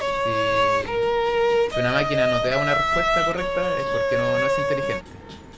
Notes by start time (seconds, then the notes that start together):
0.00 C#5
0.86 A#4
1.71 D#5
2.50 E5
3.37 C#5